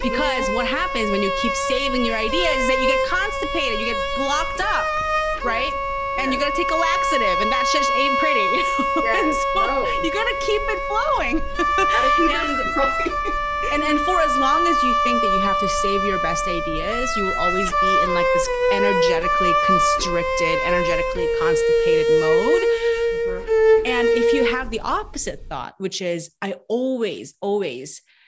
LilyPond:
\new Staff \with { instrumentName = "viola" } { \time 4/4 \tempo 4 = 78 c''4 cis''2 c''4 | cis''2 dis''4 cis''4~ | cis''1~ | cis''2. d''4 |
e''4 d''2.~ | d''2 e''4 d''8 c''8 | b'4 d''4 c''4. ais'8~ | ais'2~ ais'8 a'8 ais'4 | }